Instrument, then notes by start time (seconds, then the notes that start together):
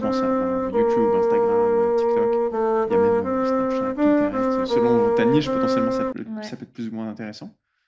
bassoon
0.00 C4
0.71 A#3
2.51 A3
2.89 A#3
3.23 C4
3.95 D4
4.31 C4
4.68 A#3
5.44 C4